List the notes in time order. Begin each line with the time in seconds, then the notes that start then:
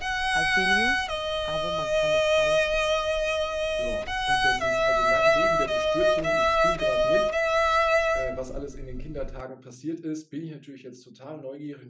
0.00 F#5
1.08 D#5
4.07 F#5
4.60 E5
5.67 D#5
6.23 E5
6.79 D#5
7.32 E5